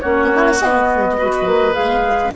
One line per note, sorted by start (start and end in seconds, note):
0.00 0.61 A#3
0.00 0.59 C#4
0.00 1.16 F#4
0.00 0.58 C#5
0.59 1.18 B3
0.59 1.46 B3
0.59 1.74 D#5
1.18 1.72 F#4
1.18 2.31 B4
1.46 1.74 A#3
1.72 2.31 G#3
1.72 2.29 G#4
1.72 2.31 F5